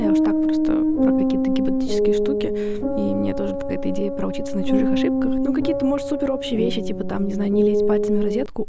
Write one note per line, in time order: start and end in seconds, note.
0.00 0.94 D#4
0.96 1.87 C4
1.87 2.80 G#3
2.81 4.66 C#4
4.66 5.60 C4
5.61 6.55 C#4
6.56 7.50 F#3
7.51 8.45 G#3